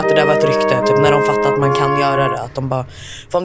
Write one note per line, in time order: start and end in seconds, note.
0.00 0.80 G3
0.00 1.59 D#4
0.00 0.79 A#4
0.00 0.40 D#5
0.41 0.81 C#5
0.80 1.59 G#3
0.80 2.39 G#4
0.80 1.60 C5
1.60 2.40 C#3
1.60 2.40 F4
1.60 2.39 C#5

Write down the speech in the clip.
att det där var ett rykte typ när de fattade att man kan göra det att de bara för om